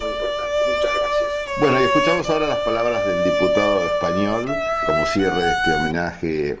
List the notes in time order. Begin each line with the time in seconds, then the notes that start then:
0.00 D5
1.46 C#5
2.24 D5
4.46 E5
5.18 F#5